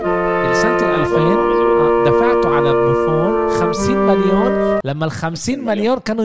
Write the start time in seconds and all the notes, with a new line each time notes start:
0.00 F3 F4 A4 D#5
1.08 A#3 A#4 D5
3.22 A3
3.75 G3 G4
4.33 D#5